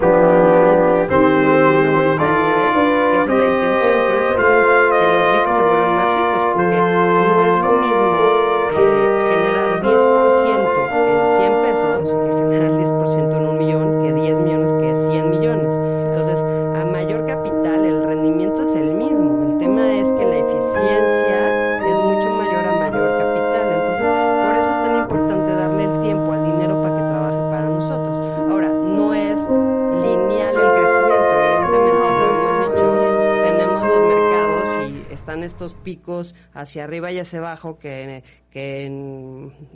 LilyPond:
<<
  \new Staff \with { instrumentName = "trumpet" } { \time 4/4 \tempo 4 = 55 g'4 c''4 d''4 dis''4 | f''8 dis''8 d''4 c''4 d''4 | dis''4 f''2 g''4~ | g''1~ |
g''2. gis''4 | ais''4 f''2 g''4~ | g''1 | f''8 dis''8 cis''4 dis''4 c''4 | }
  \new Staff \with { instrumentName = "horn" } { \time 4/4 d'4 g'4 a'8 b'8 c''4~ | c''4 ais'4 a'4 ais'4~ | ais'4 c''4 ais'2~ | ais'1~ |
ais'2 c''2 | dis''4 c''4 ais'2~ | ais'2. c''4~ | c''4 ais'2 gis'4 | }
  \new Staff \with { instrumentName = "trombone" } { \time 4/4 b4 c'4 f'4 g'4 | f'1 | g'4 c'8. f'16 d'4 dis'4~ | dis'1~ |
dis'1~ | dis'2 d'4 dis'4~ | dis'1 | f'2 dis'2 | }
  \new Staff \with { instrumentName = "tuba" } { \time 4/4 f4 dis4 dis'8 d'8 c'8 ais8 | a4 ais4 f4 ais8 a8 | g4 a4 ais4 dis4~ | dis1 |
dis'4. d'8 c'8 ais8 gis4 | g4 gis4 ais4 dis4~ | dis2 dis'8 d'8 c'8 ais8 | a4 ais8 gis8 g4 gis4 | }
>>